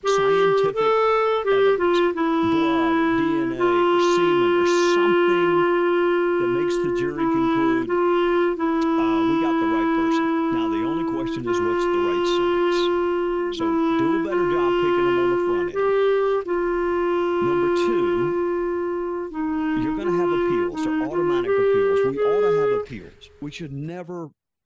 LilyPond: \new Staff \with { instrumentName = "clarinet" } { \time 4/4 \tempo 4 = 84 g'4 a'4 g'8 f'8 e'4~ | e'4 f'2.~ | f'2 e'4 f'4 | e'1 |
f'2. e'4 | f'2 g'4 f'4~ | f'2. dis'4 | f'4 dis'8 f'8 g'4 gis'4 | }